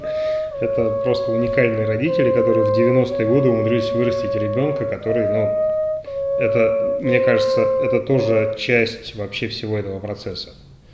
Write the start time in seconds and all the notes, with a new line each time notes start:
0.00 D#5
0.51 C#5
2.05 C5
3.06 C#5
5.00 D#5
6.04 C#5
7.02 C5
8.07 C#5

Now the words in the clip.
это просто уникальные родители, которые в 90-е годы умудрились вырастить ребенка, который, ну, это, мне кажется, это тоже часть вообще всего этого процесса.